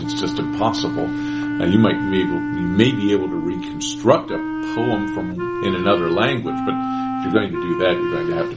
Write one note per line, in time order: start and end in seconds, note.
0.00 4.25 D4
4.25 5.32 D#4
5.35 6.41 F4
6.41 7.48 C4
7.51 8.54 F4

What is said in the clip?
it's just impossible. Uh, you might be able you may be able to reconstruct a poem from in another language, but if you're going to do that, you're going to have to